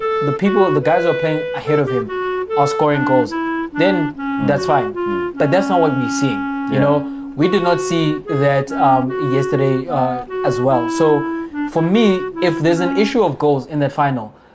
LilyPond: \new Staff \with { instrumentName = "clarinet" } { \time 4/4 \tempo 4 = 146 a'4 fis'4 b'2 | a'8 g'8 fis'4 a'4 d'4 | e'4 d'4 cis'4 fis'4 | f'4 cis'2.~ |
cis'2 fis'2 | gis'4 cis'4 fis'2 | b4 fis'4 e'2 | d'8 e'8 fis'4 e'8. d'16 cis'4 | }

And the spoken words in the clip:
the people, the guys who are playing ahead of him, are scoring goals, then that's fine. But that's not what we're seeing. You Yeah. know, we did not see that um, yesterday uh, as well. So for me, if there's an issue of goals in that final,